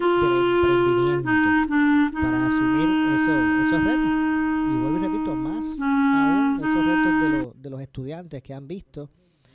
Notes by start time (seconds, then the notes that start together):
0.00 F4
1.23 D#4
1.68 D4
2.12 D#4
5.77 C#4
6.59 D#4